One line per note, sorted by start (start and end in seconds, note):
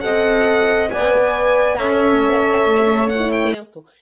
0.00 0.90 C4
0.00 0.89 A4
0.00 0.92 D#5
0.00 0.88 F#5
0.90 1.78 B3
0.90 1.78 B4
0.90 1.76 D5
0.90 1.78 G#5
1.76 2.65 C#4
1.76 3.11 A4
1.76 3.53 C#5
1.76 3.09 E5
2.65 3.53 A3
3.09 3.55 E4
3.09 3.31 F#5
3.31 3.53 G5